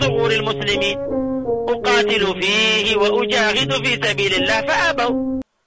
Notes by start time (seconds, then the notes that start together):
0.00 C#3
0.73 C#4
1.10 C4
1.45 A#3
1.81 G#3
2.17 F#3
2.88 G#3
3.59 C#3
4.35 C#4
5.07 C4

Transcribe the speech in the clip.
ثغور المسلمين. أقاتل فيه وأجاهد في سبيل الله. فأبوا.